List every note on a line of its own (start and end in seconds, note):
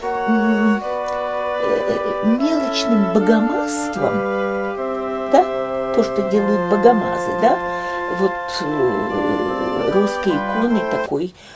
0.00 0.79 A#3
0.00 1.59 F#4
0.00 0.80 C#5
0.00 0.81 F#5
0.81 2.38 B3
0.81 2.39 B4
0.81 2.38 D5
1.61 2.37 G4
2.37 3.16 C#4
2.37 3.16 E4
2.37 3.98 A4
2.37 3.17 E5
3.16 3.95 D4
3.16 4.75 F5
3.95 4.75 G3
3.95 6.32 G4
3.95 4.76 B4
4.75 5.51 C4
4.75 9.09 C5
4.75 6.33 E5
5.51 6.30 C3
6.30 7.88 F3
6.30 9.85 F4
6.30 9.90 A5
7.92 8.70 F4
8.70 9.09 E4
9.09 9.46 D4
9.09 10.27 D5
9.46 9.86 C4
9.85 10.26 B3
9.85 10.25 G4
9.85 11.06 G5
10.26 10.66 G3
10.26 10.67 F4
10.26 10.66 B4
10.67 11.06 A3
10.67 11.06 E4
10.67 11.06 C5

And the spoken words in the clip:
э, э, мелочным богомаством, да, то, что делают богомазы, да, вот э, русской иконы такой